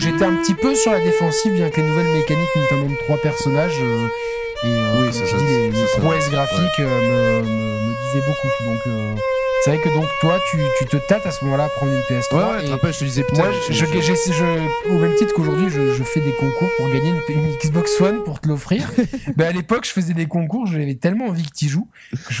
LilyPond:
\new Staff \with { instrumentName = "violin" } { \time 4/4 \tempo 4 = 105 e'4 a'2 ais'4 | c''4 ais'2. | d''4 ais'4 c''8 cis''8 dis''4 | c''4 cis''2. |
c''4 ais'8 cis''4 c''8 cis''4~ | cis''2. b'4 | ais'4 b'8 ais'8 gis'4 fis'8 gis'8 | ais'2. gis'4 | }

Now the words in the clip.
j'étais un petit peu sur la défensive, bien que les nouvelles mécaniques, notamment de trois personnages, euh, et euh, comme tu dis, les, prouesses graphiques me, me, me, disaient beaucoup. Donc c'est vrai que donc toi, tu, tu te tâtes à ce moment-là à prendre une PS3. Ouais, ouais, et rappelles, je te disais Moi, je, je, au même titre qu'aujourd'hui, je, fais des concours pour gagner une, Xbox One pour te l'offrir. ben, à l'époque, je faisais des concours, j'avais tellement envie que tu joues que je